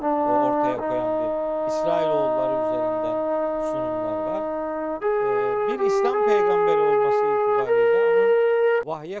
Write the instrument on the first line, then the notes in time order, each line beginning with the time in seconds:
trombone
0.00 D4
0.78 D#4
5.01 G#4
5.77 G4
6.13 G#4
7.66 A#4